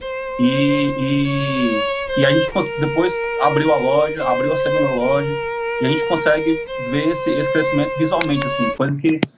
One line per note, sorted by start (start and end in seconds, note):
0.00 1.24 C5
1.24 2.07 C#5
2.07 2.49 C5
2.51 4.17 A#4
4.18 4.99 C5
4.99 6.66 A#4
6.66 8.33 C5
8.34 8.75 C#5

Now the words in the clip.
E, e, e a gente depois abriu a loja, abriu a segunda loja, e a gente consegue ver esse, esse crescimento visualmente, assim, coisa que